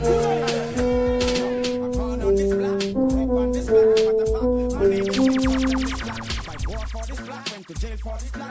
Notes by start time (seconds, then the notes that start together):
0.00 A#3
0.74 B3
2.21 G3
2.95 C4
3.27 B3
3.68 A3
4.40 B3
4.78 G3
5.15 C4